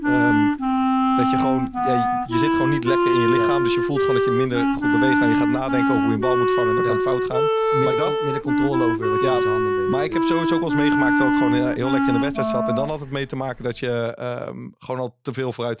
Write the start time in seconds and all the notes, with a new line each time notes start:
0.00 D4
0.58 C4
1.71 B3
2.28 E4
2.82 F4
3.92 G4
4.49 C#4
4.78 D4
5.63 C#4
6.18 F#4
7.30 A4
8.44 D4
8.69 E4
8.98 F#4
10.09 E4
10.65 D4
11.79 C#4
12.33 A3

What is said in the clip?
ehm, dat je gewoon, ja, je je zit gewoon niet lekker in je lichaam. Dus je voelt gewoon dat je minder goed beweegt. Nou, je gaat nadenken over hoe je een bal moet vangen. En dan Ja. kan het fout gaan. minder, maar con- minder controle over wat je met je handen en benen Maar ik heb sowieso ook wel eens meegemaakt dat ik gewoon heel lekker in de wedstrijd zat. En dan had het mee te maken dat je ehm, gewoon al te veel vooruit